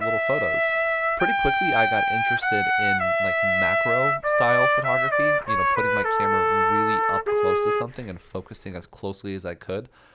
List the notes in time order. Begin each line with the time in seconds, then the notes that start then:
0.00 E5
1.19 G5
2.41 F#5
2.99 E5
4.23 D5
4.83 E5
5.10 D5
5.46 C#5
5.75 B4
6.04 A4
7.26 G#4